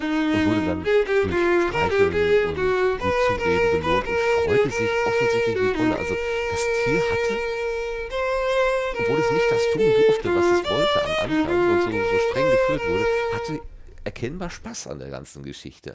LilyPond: \new Staff \with { instrumentName = "violin" } { \time 4/4 \tempo 4 = 141 dis'2 gis'8 g'8 f'4 | ais'8 g'8 gis'4 fis'4 b'4 | ais'4 b'8 ais'4 gis'8 ais'4~ | ais'4 fis'8 dis'8 ais'2~ |
ais'2. c''4~ | c''4 ais'2 a'4 | f'4 d''4 dis''8 dis'8 f'4 | ais'4 c''4 ais'2 | }